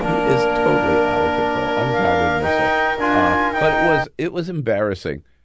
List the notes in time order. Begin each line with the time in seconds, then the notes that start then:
0.00 A#3 D4 A#4
1.92 F5
2.41 D#4 G5
2.98 D4 F4 G#5
3.52 D#4 G5